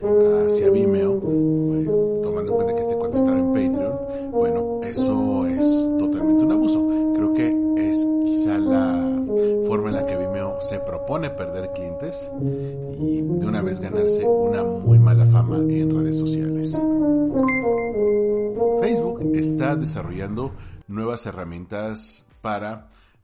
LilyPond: \new Staff \with { instrumentName = "tuba" } { \time 4/4 \tempo 4 = 97 gis4 g4 dis4 gis4 | ais4 c'4 cis'4 ais4 | c'4 d'4 dis'2~ | dis'2 c'4 gis4 |
cis'1 | cis4 dis8 f8 fis8 gis8 ais4 | ais,4 dis2 dis'8 d'8 | c'8 ais8 gis4 ais4 dis4 | }